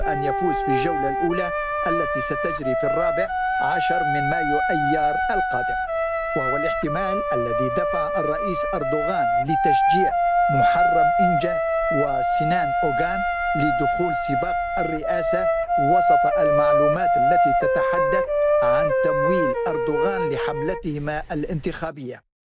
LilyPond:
\new Staff \with { instrumentName = "flute" } { \time 4/4 \tempo 4 = 92 g'2 d''2 | e''4 fis''2.~ | fis''4 e''4. d''4.~ | d''4. e''8 f''8 g''4 f''8~ |
f''4. e''4 f''4.~ | f''2. e''4 | f''4 d''4 f''4 c''4 | d''4 c''4 ais'2 | }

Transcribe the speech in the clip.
أن يفوز في الجولة الأولى التي ستجري في الرابع عشر من مايو أيار القادم. وهو الاحتمال الذي دفع الرئيس أردوغان لتشجيع محرم إنجا وسنان أوغان لدخول سباق الرئاسة وسط المعلومات التي تتحدث عن تمويل أردوغان لحملتهما الانتخابية.